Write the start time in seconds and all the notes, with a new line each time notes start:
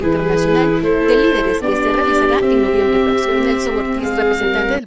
0.00 E3 E4 G#4 B4
0.81 A3 A4 C5
1.60 B3 D4 G4 D5
2.41 C4 E5
3.98 G#3 G#4 F5
4.39 G3 A#4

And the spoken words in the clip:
internacional de líderes que se realizará en noviembre próximo. Leonelson Ortiz, representante del